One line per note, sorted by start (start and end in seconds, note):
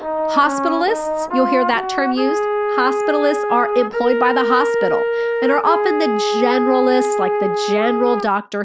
0.00 0.43 D#4
0.43 0.87 C#4
0.88 1.30 D#4
1.30 1.73 F4
1.74 2.17 F#4
2.17 3.91 G#4
3.92 5.64 A#4
5.64 8.25 G#4